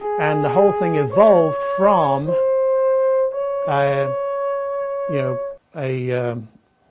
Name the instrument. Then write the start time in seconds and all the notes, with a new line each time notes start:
horn
0.00 G#4
1.10 C#5
2.25 C5
3.32 C#5